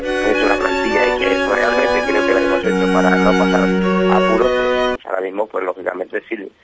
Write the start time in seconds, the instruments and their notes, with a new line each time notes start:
0.00 cello D4, clarinet F#4 B4, violin F#5
0.33 violin G#5
0.57 cello C#4, clarinet C#5, violin A5
0.88 cello B3, clarinet D5
1.18 cello C#4, clarinet C#5, violin G#5
1.48 cello B3, clarinet D5
2.03 cello C#4, clarinet F4 C#5
2.36 clarinet B4
2.62 cello F#3, clarinet C#4 A#4, violin F#5
3.81 clarinet F#4, violin C#5
4.39 cello B3, clarinet B4, violin D#5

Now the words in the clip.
has hecho una plantilla y que realmente creo que la hemos hecho para no pasar apuro, pues, pues ahora mismo, pues lógicamente sí,